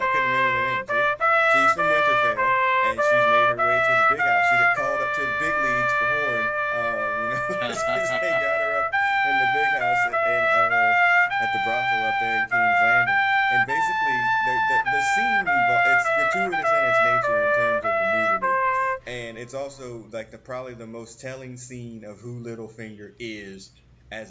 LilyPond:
\new Staff \with { instrumentName = "trumpet" } { \time 4/4 \tempo 4 = 101 c''4. d''8 e''4 d''4 | c''4 d''4 e''4 f''4 | d''1~ | d''4 e''2 g''4~ |
g''8 f''8 e''4 f''4 g''4~ | g''4 f''4 g''4 a''4~ | a''4 g''4 f''4 e''8 f''16 g''16 | e''4 d''4 e''4 c''4 | }